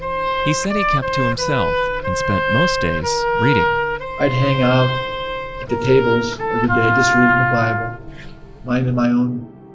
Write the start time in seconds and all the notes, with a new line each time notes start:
0.00 C5
0.69 D5
1.01 C5
1.37 B4
2.02 C5
3.02 A#4
3.99 C5
5.68 A#4
6.38 A4
6.67 F4